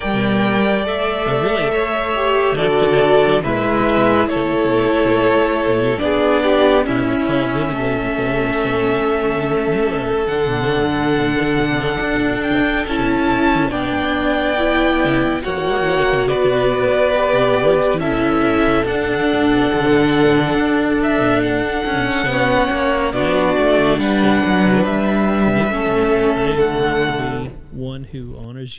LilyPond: <<
  \new Staff \with { instrumentName = "violin" } { \time 4/4 \tempo 4 = 70 g''4 e''2 d''4 | e''4 cis''2 d''4 | e''1 | fis''2~ fis''8 g''8 a''4 |
g''2 fis''4 d''4~ | d''4 e''4 fis''2~ | fis''8 e''8 fis''2 d''4 | fis''4 e''2 fis''4 | }
  \new Staff \with { instrumentName = "violin" } { \time 4/4 d''2 cis''4 a'4 | b'4 a'2 gis'8 g'8 | e'4 a'2.~ | a'1 |
d''2 cis''4 b'4~ | b'4 a'2.~ | a'2 cis''4 fis'4 | b'2 a'2 | }
  \new Staff \with { instrumentName = "viola" } { \time 4/4 ais'4 a'4. g'8 fis'4 | e'2. d'4 | cis'1 | d'2. e'4 |
d'4 e'4 fis'2 | g'4 e'4 d'2~ | d'2 cis'4 d'4~ | d'2 cis'4 a4 | }
  \new Staff \with { instrumentName = "cello" } { \time 4/4 g4 a2 d4 | gis4 a2 b4 | cis'4 a2. | d2 d'4 cis'4 |
b2 ais4 b4~ | b4 cis'4 d'4 d4 | d'4. cis'8 b8 ais8 b8 a8 | g8 fis8 g4 a4 d4 | }
>>